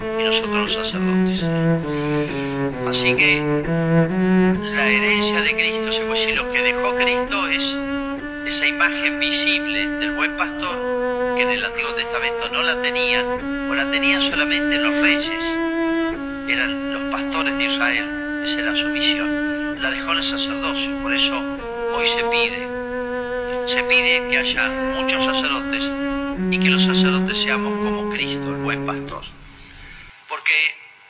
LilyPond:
\new Staff \with { instrumentName = "cello" } { \time 4/4 \tempo 4 = 66 a8 gis16 a16 fis8 e8 d8 cis8 b,8 d8 | e8 fis8 gis4 a4 b4 | cis'4 d'2~ d'8. b16~ | b8. ais4 b4 cis'4 d'16~ |
d'8. e'4 cis'2 d'16~ | d'4.~ d'16 cis'2 ais16~ | ais8. b2~ b16 c'4 | cis'4 fis4 gis4 cis4 | }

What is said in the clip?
y nosotros los sacerdotes. Así que la herencia de Cristo, se puede decir, lo que dejó Cristo es esa imagen visible del buen pastor, que en el Antiguo Testamento no la tenían, o la tenían solamente los reyes, eran los pastores de Israel, esa era su misión, la dejó en el sacerdocio, por eso hoy se pide, se pide que haya muchos sacerdotes y que los sacerdotes seamos como Cristo, el buen pastor, porque